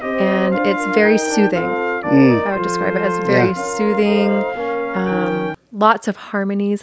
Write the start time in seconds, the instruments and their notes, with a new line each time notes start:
0.00 tuba C4, trombone G4, horn C5, trumpet D#5
0.51 tuba D4, trombone F4, trumpet F5
0.77 horn A#4
1.00 tuba D#4, trombone D#4, trumpet G5
1.28 trombone D4
1.53 trombone C4, tuba F4, horn A4, trumpet F5
2.02 tuba A#3, trombone D4, horn A#4, trumpet D5
2.28 trombone D#4
2.51 tuba F3, trombone F4, horn A4, trumpet C5
3.55 tuba C#4, horn A#4, trumpet F5
4.04 tuba A3, trombone D#4, horn C5
4.54 tuba A#3, trombone C#4, horn A#4
5.06 tuba D#3, trumpet G5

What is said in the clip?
And it's very soothing. I would describe it as very Yeah. soothing, um, lots of harmonies.